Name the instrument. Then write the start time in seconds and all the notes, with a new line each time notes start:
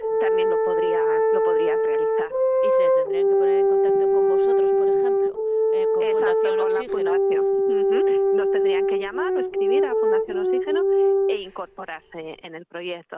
horn
0.00 A4
2.30 C5
3.05 G4
5.34 A4
6.87 G4
9.12 F#4
9.52 G4
9.88 A4
10.28 F#4
10.64 G4